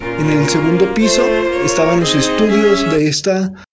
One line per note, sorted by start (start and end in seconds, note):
0.00 0.50 A#2
0.00 0.98 C#4
0.00 0.99 F4
0.00 0.96 A#4
0.51 1.00 A#3
0.99 1.46 A3
0.99 2.01 F4
0.99 1.74 C5
0.99 1.50 C5
1.46 1.96 A#3
1.52 2.00 C#5
1.75 1.99 A#4
1.99 2.49 C4
1.99 2.46 D#4
1.99 2.99 G#4
1.99 2.49 D#5
2.46 2.96 C#4
2.46 2.99 C#4
2.46 2.99 E5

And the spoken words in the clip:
En el segundo piso estaban los estudios de esta